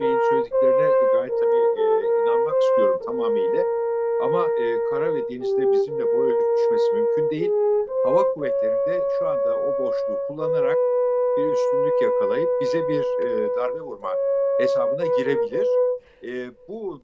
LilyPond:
\new Staff \with { instrumentName = "horn" } { \time 4/4 \tempo 4 = 120 ais'4 c''4. ais'4 a'8 | ais'4 c''4 ais'2~ | ais'2~ ais'8. g'4 ais'16~ | ais'2~ ais'8. gis'4 c''16~ |
c''8. cis''2.~ cis''16~ | cis''8. b'2.~ b'16~ | b'1 | cis''2 b'8 ais'8 b'4 | }